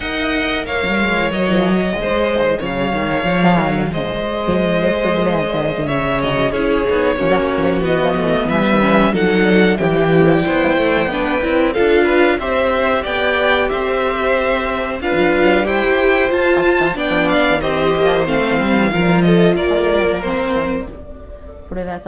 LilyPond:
<<
  \new Staff \with { instrumentName = "violin" } { \time 4/4 \tempo 4 = 92 fis''4 f''4 dis''2 | f''2 dis''2~ | dis''4 e''8 dis''8 cis''2 | dis''4 e''4 fis''4 g''4~ |
g''2 f''4 e''4 | g''4 e''2 f''4 | g''4 a''4 g''8 f''8 dis''4 | f''4. dis''8 d''4 c''4 | }
  \new Staff \with { instrumentName = "violin" } { \time 4/4 dis''4 cis''2 c''4 | cis''2 c''2~ | c''4 cis''4 gis'4 fis'4~ | fis'4 b'4 a'4 g'4 |
c''4 b'4 a'8 b'8 c''4 | d''4 c''2 b'4 | c''2 d''4 c''4~ | c''4 ais'8 a'8 ais'2 | }
  \new Staff \with { instrumentName = "viola" } { \time 4/4 ais'2. gis'4~ | gis'1~ | gis'4. fis'8 e'8 dis'8 cis'4 | b4. cis'8 dis'4 e'4~ |
e'4 d'8 e'8 f'4 g'4~ | g'2. f'4 | g'4 f'4 d'4 g'4 | c'4 f'2 c'4 | }
  \new Staff \with { instrumentName = "cello" } { \time 4/4 dis'4 ais8 gis8 fis4 gis4 | cis8 dis8 f8 fis8 gis2~ | gis4 cis4 cis'8 b8 ais4 | b8 a8 g4 fis4 e4 |
b8 a8 b8 c'8 d'4 c'4 | b4 c'2 d'4 | e'4 f'4 b4 c'8 ais8 | a8 g8 f4 ais2 | }
>>